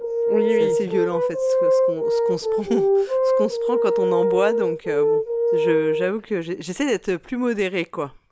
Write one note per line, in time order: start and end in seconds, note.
0.00 0.88 A#4
0.89 1.10 A4
1.10 1.32 B4
1.32 1.96 C5
1.96 2.40 A#4
2.42 2.64 A4
2.65 3.07 G4
3.07 3.49 C5
3.49 4.80 A#4
4.84 5.26 A4
5.26 6.13 A#4